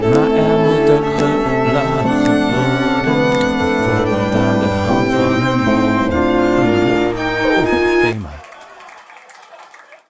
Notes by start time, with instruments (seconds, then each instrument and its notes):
0.00 bassoon A3, viola C#4, flute E4, violin A4
1.01 flute A4, violin E5
2.05 bassoon D4, viola D4, violin F#5
2.54 bassoon C#4
3.07 bassoon B3, flute B4
3.57 bassoon A3
4.05 bassoon G3, violin G5
5.07 bassoon C4, viola D#4, flute C5
6.10 bassoon D4, viola F4, violin F5
6.64 flute A#4
7.12 bassoon D#4, viola D#4, violin G5
7.63 viola F4, violin G#5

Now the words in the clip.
Maar er moet ook gelachen worden. Bijvoorbeeld aan de hand van een mop. Een mop over het thema.